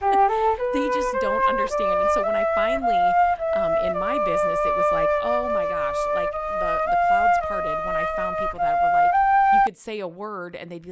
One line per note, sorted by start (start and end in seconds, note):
0.01 0.28 G4
0.28 0.56 A4
0.58 1.12 B4
1.12 1.68 C5
1.69 2.23 D5
2.23 2.79 E5
2.80 3.36 F5
3.37 3.93 E5
3.93 6.31 D5
6.31 6.86 D#5
6.86 7.40 F5
7.40 8.53 D#5
8.57 9.12 F5
9.12 9.67 G5